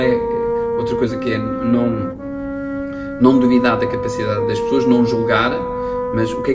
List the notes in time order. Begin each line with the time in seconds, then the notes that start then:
0.00 A#3
1.06 C4
2.17 C#4
3.28 B3
4.35 A#3
5.40 B3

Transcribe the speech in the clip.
é outra coisa que é não, não duvidar da capacidade das pessoas, não julgar, mas o que é